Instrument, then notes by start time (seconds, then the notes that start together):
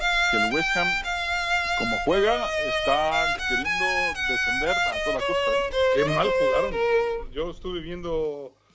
violin
0.00 F5
0.51 G5
1.03 F5
2.10 D#5
3.11 F5
3.39 F#5
3.64 G#5
4.14 F#5
4.66 F5
4.92 D#5
5.19 C#5
5.72 C5
5.97 C#5
6.08 D#5
6.22 C5
6.71 A#4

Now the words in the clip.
que el West Ham como juega, está queriendo descender a toda costa. ¿eh? Qué mal jugaron. Yo estuve viendo